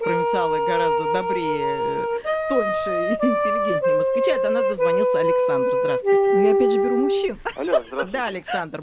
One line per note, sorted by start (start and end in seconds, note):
0.00 2.21 A#4
2.24 3.18 D#5
3.18 3.81 D5
3.81 4.75 C5
4.77 6.02 B4
6.02 7.28 G4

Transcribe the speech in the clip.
провинциалы гораздо добрее, э, тоньше и интеллигентнее москвичей. А до нас дозвонился Александр. Здравствуйте. Но я опять же беру мужчин. Алло, здравствуйте. Да, Александр,